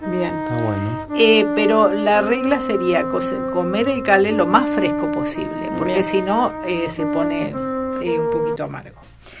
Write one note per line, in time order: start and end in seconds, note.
0.00 1.07 D#4
1.08 2.12 D4
2.12 4.26 C4
4.28 5.33 D4
5.33 6.94 D#4
6.96 7.50 D4
7.52 8.05 C4
8.05 8.56 A#3